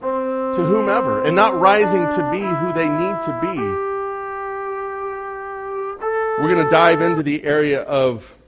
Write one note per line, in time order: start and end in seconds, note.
0.02 1.79 C4
1.79 2.39 D4
2.39 3.57 E4
3.57 5.97 G4
6.01 7.20 A4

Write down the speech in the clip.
to whomever and not rising to be who they need to be. We're going to dive into the area of